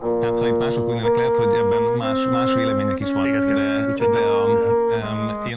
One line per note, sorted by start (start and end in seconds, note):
0.00 1.00 A#2
1.02 2.00 A#3
2.00 3.00 C4
3.00 3.99 C#4
3.99 4.99 A#3
5.01 5.50 G#3